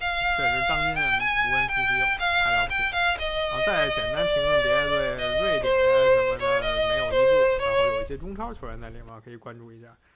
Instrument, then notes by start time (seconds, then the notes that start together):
violin
0.00 F5
0.95 G5
1.19 G#5
1.68 G5
2.19 F5
2.69 G5
2.92 F5
3.19 D#5
4.15 D5
5.18 D#5
5.62 C5
6.39 C#5
6.61 D#5
7.10 C5
7.58 C#5